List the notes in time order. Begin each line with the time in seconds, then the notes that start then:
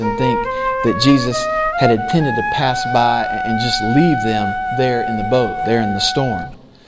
0.01 A#4
0.44 C5
0.86 C#5
1.30 D#5
1.72 F5
1.95 F#5
2.19 G#5
2.60 F#5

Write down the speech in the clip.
and think that Jesus had intended to pass by and just leave them there in the boat, there in the storm.